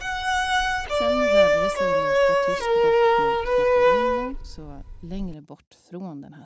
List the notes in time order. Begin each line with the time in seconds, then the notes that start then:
0.00 F#5
0.89 D5
1.75 C#5
2.59 A#4
3.44 B4